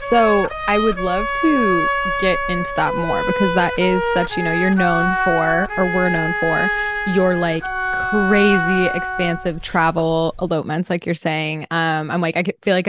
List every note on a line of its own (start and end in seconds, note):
0.00 0.48 C#5
0.49 0.95 D#5
0.95 2.85 C#5
2.85 3.79 B4
3.79 4.27 A#4
4.29 4.75 G#4
4.75 5.68 F#4
5.68 7.58 G#4
7.61 9.51 F#4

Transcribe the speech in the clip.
So I would love to get into that more because that is such, you know, you're known for, or we're known for your like crazy expansive travel elopements like you're saying um i'm like i feel like